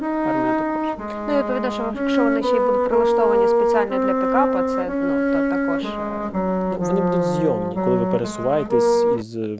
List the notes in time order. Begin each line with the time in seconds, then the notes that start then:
0.00 D#4
0.97 G#3
1.93 C#4
2.41 B3
2.90 A#3
3.88 C4
4.86 C#4
5.82 G#3
6.32 F#3
6.78 F3
7.74 F#3
8.21 G#3
8.68 A#3